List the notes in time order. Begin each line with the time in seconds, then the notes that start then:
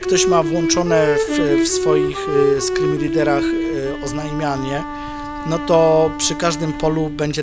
0.01 F#4
0.42 E4
0.85 A4
1.28 D4
1.48 E4
1.68 F#4
2.13 G4
2.57 F#4
2.96 E4
3.84 D4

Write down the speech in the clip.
ktoś ma włączone w, w swoich y, screen readerach y, oznajmianie, no to przy każdym polu będzie